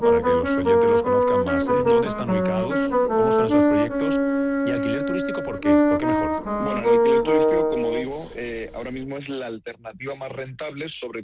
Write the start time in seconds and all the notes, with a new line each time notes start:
0.00 A#3
0.22 B3
0.42 C#4
0.64 A#3
1.03 B3
1.45 C#4
1.65 B3
1.83 A#3
2.04 G#3
2.27 F#3
2.68 C#4
2.91 B3
3.07 A3
3.47 D4
3.88 C#4
5.62 D4
6.00 D#4
6.45 G#3
6.82 A#3
7.24 D#3